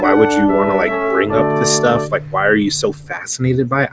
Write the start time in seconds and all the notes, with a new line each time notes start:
0.00 D4 A4 F#5
0.47 G3 B4 E5
0.86 A3 C#4 A4
1.08 G4
1.26 D3 A3 F#4 D5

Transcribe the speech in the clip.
Why would you want to like bring up this stuff? Like why are you so fascinated by it?